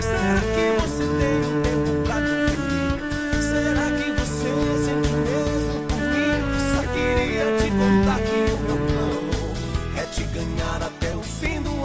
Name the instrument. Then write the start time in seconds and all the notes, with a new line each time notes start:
cello
0.00 A3
0.19 G3
0.40 A3
0.85 D3
2.11 D4
2.55 C#4
2.99 D4
4.26 D3
5.97 D4
6.40 C#4
6.85 B3
7.28 A3
7.68 G3
8.15 A3
8.56 D3